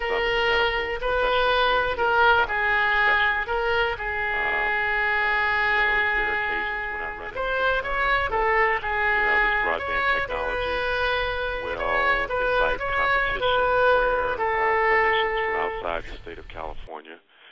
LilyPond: \new Staff \with { instrumentName = "oboe" } { \time 4/4 \tempo 4 = 121 ais'2 b'2 | ais'4 gis'2 ais'4 | gis'1~ | gis'2~ gis'8. c''4 cis''16~ |
cis''8. a'4 gis'2 cis''16~ | cis''8. b'2. cis''16~ | cis''8. b'4 cis''4~ cis''16 b'4~ | b'4 a'2. | }